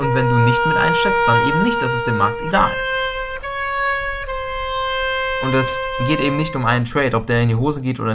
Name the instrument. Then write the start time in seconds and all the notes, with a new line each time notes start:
oboe
0.00 A#4
2.54 C5
3.42 C#5
4.27 C5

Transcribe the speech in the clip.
Und wenn du nicht mit einsteigst, dann eben nicht. Das ist dem Markt egal. Und es geht eben nicht um einen Trade, ob der in die Hose geht oder